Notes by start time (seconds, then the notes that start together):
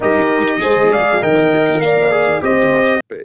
0.00 D#4 G4 A#4 D#5
0.60 G#3 G#4 C5
0.91 D5 F5
1.20 D#3 A#4 D#5 G5
1.80 A#3 D5 F5
2.11 G#4
2.40 C4 G4 C5 D#5